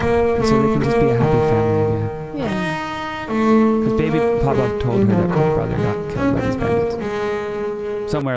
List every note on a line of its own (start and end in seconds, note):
0.00 0.40 A#3
0.40 0.81 A3
0.82 1.21 A#3
1.21 2.44 D#3
2.46 3.28 D#4
3.28 4.09 A3
4.09 4.50 A#3
4.53 4.91 G#3
4.91 5.10 G3
5.10 5.31 F3
5.35 5.76 D#3
5.76 6.16 G#3
6.16 6.36 C#4
6.39 6.59 C4
6.59 7.00 A#3
7.00 8.21 G#3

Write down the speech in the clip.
and so they can just be a happy family again. Yeah. Because baby Popov told her that brother got killed by these bandits. Somewhere